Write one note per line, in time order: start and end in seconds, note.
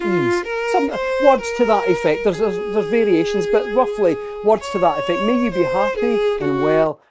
0.00 0.44 F4
0.44 0.89 A#4
0.92 1.38 C5
1.38 2.29 A#4
2.32 4.60 G#4
4.60 5.51 C#5
5.51 5.95 C5
5.95 6.40 G#4
6.40 6.86 F#4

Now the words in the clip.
ease. Some uh, words to that effect. There's, there's, there's variations, but roughly words to that effect. May you be happy and well